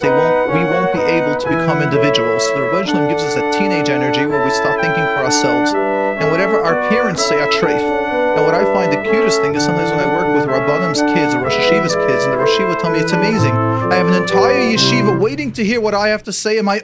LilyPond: <<
  \new Staff \with { instrumentName = "trumpet" } { \time 4/4 \tempo 4 = 126 fis''2. gis''8 fis''8 | e''2 fis''2~ | fis''4 a''4 g''4 fis''4 | e''2 d''4 e''4 |
fis''2 e''2 | fis''2 e''4 fis''4 | e''4 d''4 c''4 b'4 | a'4 d''2 c''4 | }
  \new Staff \with { instrumentName = "horn" } { \time 4/4 b'4 cis''4 b'2 | cis''2 a'2~ | a'1 | b'4 a'4 b'4 a'4~ |
a'4 b'2 a'4~ | a'1 | b'2~ b'8 a'4 gis'8 | e'4 a'4 g'8 f'8 e'4 | }
  \new Staff \with { instrumentName = "trombone" } { \time 4/4 dis'4 cis'8 fis'8 dis'4 e'4~ | e'2 d'2~ | d'4 e'2 d'4~ | d'4 cis'4 fis'4 e'4 |
d'2. cis'4 | d'2 cis'4 d'4 | b4 e'2~ e'8 d'8 | c'2 b4 g4 | }
  \new Staff \with { instrumentName = "tuba" } { \time 4/4 b4 ais4 b4 e4 | a2 d'2~ | d'4 cis'2 d'4 | g4 a4 b4 cis'4 |
d'8 cis'8 b8 a8 g4 a4 | d8 e8 fis8 d8 a4 d'4 | gis8 e8 gis4 a4 e4 | a,4 f4 g4 c4 | }
>>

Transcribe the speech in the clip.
They won't we won't be able to become individuals. So the Shalom gives us that teenage energy where we start thinking for ourselves. And whatever our parents say are treif and what I find the cutest thing is sometimes when I work with Rabbanim's kids or Rosh Yeshiva's kids, and the Rosh Yeshiva tell me it's amazing. I have an entire yeshiva waiting to hear what I have to say, and my